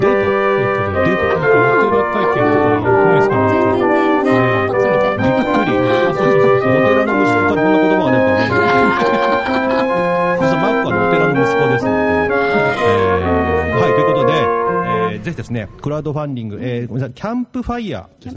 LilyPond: <<
  \new Staff \with { instrumentName = "trumpet" } { \time 4/4 \tempo 4 = 127 d''2 dis''4 f''4 | d''2 ais'4 c''4 | d''4 dis''4 d''4 g''4~ | g''4 d''4 dis''4 f''4 |
g''4 gis''4 f''4 g''4~ | g''8 gis''4. g''4 f''4 | g''4 gis''4 f''4 dis''8 cis''8 | dis''2 cis''4 c''4 | }
  \new Staff \with { instrumentName = "horn" } { \time 4/4 b'2 c''2 | ais'4 a'4 g'2~ | g'2. c''8 b'8 | c''4 b'4 c''4 ais'4~ |
ais'4 c''4 gis'4 cis''4 | c''2~ c''8 ais'8 gis'4 | ais'4 gis'2 ais'4 | a'8 ais'8 c''4. ais'4 a'8 | }
  \new Staff \with { instrumentName = "trombone" } { \time 4/4 g'2. f'4~ | f'4 fis'4 d'4 dis'4 | d'4 c'4 b4 dis'8 f'8 | g'2. f'4 |
dis'2 f'2 | e'4 f'4 e'4 c'4 | cis'4 dis'4 cis'8 dis'8 f'4 | fis'4 f'2. | }
  \new Staff \with { instrumentName = "tuba" } { \time 4/4 g2 c'8 ais8 a4 | ais4 d'4 g4 c'4 | b4 c'4 g4 c'8 d'8 | dis'8 f'8 g'4 c'4 d'4 |
dis'4 c'4 cis'8 c'8 ais4 | c'4 f4 c'4 f4 | ais4 c'4 cis'4 ais4 | c'8 ais8 a4 ais4 f4 | }
>>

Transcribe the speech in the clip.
デート？デートで。デートで。なんかお寺体験とかよくないですか？なんか。全然全然。ね婚活みたいなびっくり。あ、そうそうそうそう。お寺の息子からそんな言葉が出るとは思いません。実はマックはあのお寺の息子ですので、えーはい、ということで、えーぜひですね、クラウドファンディング、えーごめんなさい、キャンプファイヤーですね。